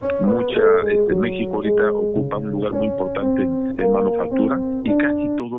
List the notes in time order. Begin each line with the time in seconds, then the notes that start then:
0.01 C#4
0.26 B3
0.54 A3
0.81 G#3
1.09 F#3
1.63 G#3
2.15 C#3
2.71 C#4
3.20 C4
3.80 A#3
4.30 C4
4.87 D4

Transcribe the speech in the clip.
mucha, este, México ahorita ocupa un lugar muy importante en, en manufactura y casi todo